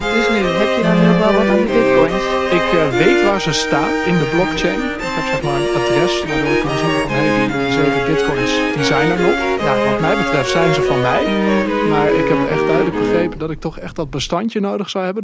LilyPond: <<
  \new Staff \with { instrumentName = "violin" } { \time 4/4 \tempo 4 = 144 f''4 dis''4 d''2 | c''4 dis''2 f''4 | g''1 | a''4 ais''2 g''8 gis''8 |
ais''4 gis''4 f''4. fis''8 | gis''4 fis''4 f''4 dis''4 | f''4 fis''8 f''8 dis''4. cis''8 | b'8 ais'8 b'4 ais'4 gis'4 | }
  \new Staff \with { instrumentName = "violin" } { \time 4/4 c''2. b'4 | g'4 c''2 ais'4~ | ais'1 | c''4 d''2 ais'4 |
dis''8 cis''8 c''4 gis'2~ | gis'4 ais'4 gis'8 ais'8 c''4 | cis''2~ cis''8 b'8 ais'4 | gis'2 g'4 dis'4 | }
  \new Staff \with { instrumentName = "viola" } { \time 4/4 gis'4 g'4 gis'4 g'8 f'8 | dis'4 g'4 gis'4 f'4 | dis'1~ | dis'4 f'2 dis'8 f'8 |
g'4 dis'4 cis'2 | dis'4 cis'8 dis'8 f'8 fis'8 gis'4~ | gis'4 fis'4. gis'8 dis'4~ | dis'4 e'8 cis'8 ais8 b16 cis'16 b4 | }
  \new Staff \with { instrumentName = "cello" } { \time 4/4 gis8 ais8 c'4 f4 g4 | c4 c'2 d'4 | dis'2 dis4 dis'8 d'8 | c'4 ais2 dis'4 |
dis4 gis4 cis4 cis'4 | c'4 ais4 cis'4 gis4 | cis'4 ais4 b4 g4 | gis4 cis4 dis4 gis,4 | }
>>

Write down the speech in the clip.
Dus nu, heb je nou nu nog wel wat aan die Bitcoins? Ik weet waar ze staan in de blockchain. Ik heb zeg maar een adres waardoor ik kan zien van hé, hey, die, die zeven bitcoins, die zijn er nog. Ja, wat mij betreft zijn ze van mij. Maar ik heb echt duidelijk begrepen dat ik toch echt dat bestandje nodig zou hebben.